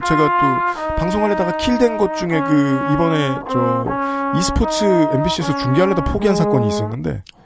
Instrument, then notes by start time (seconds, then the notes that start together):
trombone
0.01 F4
0.76 D#4
2.30 C#4
3.47 C4
3.87 C#4
4.62 D#4
5.41 C#4
6.17 G#3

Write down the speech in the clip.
제가 또 방송하려다가 킬된 것 중에 그 이번에 저 e스포츠 MBC에서 중계하려다 포기한 사건이 있었는데